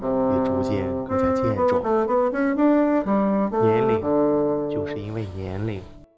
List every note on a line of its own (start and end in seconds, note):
0.00 1.08 C3
1.08 1.55 C4
1.55 1.80 B3
1.83 2.06 A3
2.06 2.31 B3
2.31 2.55 C#4
2.55 3.04 D4
3.05 3.50 G3
3.50 3.99 A3
4.00 4.99 D3